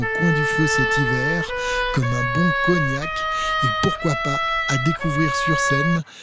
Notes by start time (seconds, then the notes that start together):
0.01 A4
1.48 B4
2.01 C#5
3.00 D#5
3.98 E5
4.99 C#5